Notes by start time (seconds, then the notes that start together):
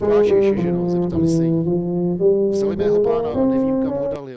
0.00 G#3
0.28 G3
0.56 F3
1.12 E3
1.65 F3
2.19 G3
2.78 G#3
3.05 A#3
3.34 C4
3.87 C#4